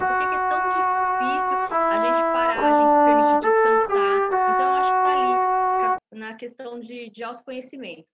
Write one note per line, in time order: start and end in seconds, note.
0.00 1.70 F#4
1.70 2.56 E4
2.60 3.42 D4
3.42 3.85 A4
3.88 4.31 G4
4.31 5.98 F#4